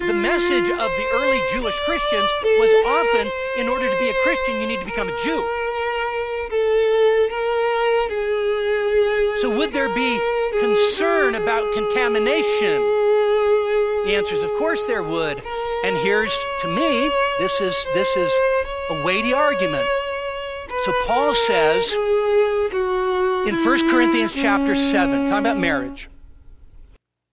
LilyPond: \new Staff \with { instrumentName = "violin" } { \time 4/4 \tempo 4 = 74 f'4 c''4 d''4 a'8 ais'8 | c''2 ais'2 | a'4 ais'4 gis'2 | ais'4 gis'8 g'8 gis'2~ |
gis'2. ais'4 | cis''2 c''4 cis''4~ | cis''4. b'8 ais'4 gis'4 | fis'4 e'4 cis'2 | }